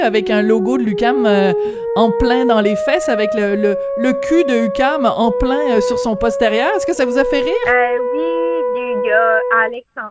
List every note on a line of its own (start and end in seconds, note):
0.00 0.86 F#4
0.86 1.72 G#4
1.72 2.58 A#4
2.58 3.45 D#5
3.47 5.21 C#5
5.21 6.08 B4
6.09 6.95 C#5
6.95 9.74 B4